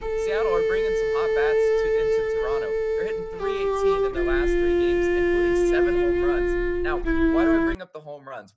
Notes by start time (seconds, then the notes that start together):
0.01 A4
3.39 G4
4.14 F4
7.04 E4